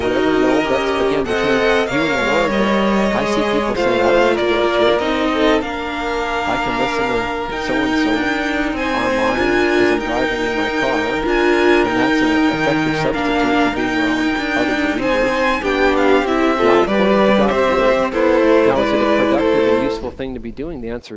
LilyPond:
<<
  \new Staff \with { instrumentName = "violin" } { \time 4/4 \tempo 4 = 96 dis''2 fis''4 f''4 | dis''2 f''4 d''4 | dis''4 f''2. | g''2 gis''2 |
g''2 gis''4 g''4~ | g''4 f''4 g''2 | gis''4 g''8 f''8 e''4 d''4 | e''4 c''4 d''4 c''4 | }
  \new Staff \with { instrumentName = "violin" } { \time 4/4 ais'2 dis''4 cis''4~ | cis''2 c''4 ais'4~ | ais'8 a'8 ais'2.~ | ais'2 c''4 ais'4~ |
ais'1~ | ais'1 | c''4 g'4. a'8 b'4 | c''4 e'4 b'4 a'4 | }
  \new Staff \with { instrumentName = "viola" } { \time 4/4 fis'4 g'4 a'4 ais'4~ | ais'4 gis'4 f'2 | dis'4 d'2. | dis'2. f'4 |
dis'2 f'4 dis'4~ | dis'4 d'4 dis'2~ | dis'4 d'4 e'8 f'8 g'4~ | g'4 a'4 e'2 | }
  \new Staff \with { instrumentName = "cello" } { \time 4/4 dis'4 cis'4 c'4 ais8 gis8 | g4 gis4 a4 ais4 | c'4 ais2. | dis'4 d'4 c'4 d'4 |
dis'2 d'4 dis'4 | dis4 ais4 dis'4 d'4 | c'4 b4 c'4 g4 | c'4 b8 a8 gis4 a4 | }
>>